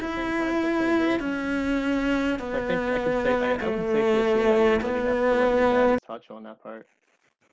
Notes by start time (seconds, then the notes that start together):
0.00 E4
1.19 C#4
2.38 B3
3.60 A3
4.81 B3